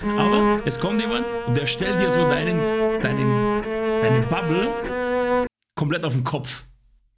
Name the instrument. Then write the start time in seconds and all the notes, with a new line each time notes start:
cello
0.02 G#3
0.59 A#3
1.83 B3
2.39 A3
3.03 G#3
3.64 A3
4.23 A#3
4.88 B3